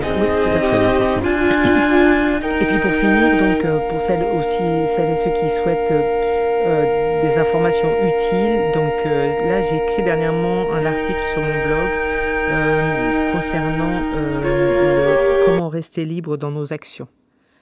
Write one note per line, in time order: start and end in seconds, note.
0.00 1.23 C4
0.00 1.20 D#4
0.00 0.60 G#4
0.00 1.22 D#5
0.60 1.20 G4
1.20 2.41 D4
1.20 2.40 F4
1.20 2.39 F4
1.20 2.42 G#5
2.39 3.59 D#4
2.39 3.60 D#4
2.39 15.60 A#4
2.39 3.62 G5
3.59 10.80 A#3
3.59 10.79 D4
3.59 10.82 F5
10.82 14.42 D#4
10.82 14.43 G5
14.42 15.60 A#3
14.42 15.02 F4
14.42 15.60 C#5
15.03 15.60 G4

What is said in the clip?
ça comme ça. Oui, C'est très important, je pense. Et puis pour finir, donc euh, pour celles aussi, celles et ceux qui souhaitent euh, euh des informations utiles, donc là j'ai écrit dernièrement un article sur mon blog concernant le comment rester libre dans nos actions.